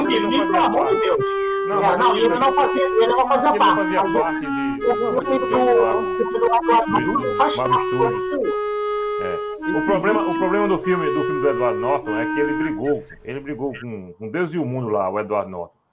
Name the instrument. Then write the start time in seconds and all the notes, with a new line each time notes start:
clarinet
0.02 E4
0.81 A4
1.17 G4
1.96 F#4
2.16 E4
2.41 F#4
3.21 B3
3.57 D#4
4.01 E4
4.22 D#4
4.40 C#4
4.77 G#4
5.21 F#4
6.58 E4
6.80 D#4
7.18 G#4
7.60 F#4
8.40 G#4
9.58 D#4
10.02 E4
10.80 F#4
12.02 D#4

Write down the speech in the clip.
não pelo amor de parte. Deus. Não, É, não, aquilo- ele não fazia, ele não fazia não parte. fazia parte de, o do, filme do, do, do, o filme do Eduardo do- Norton do- faz parte do. MCU. O problema, o problema do filme do filme do Edward Norton é que ele brigou, ele brigou com, com Deus e o mundo lá, o Edward Norton,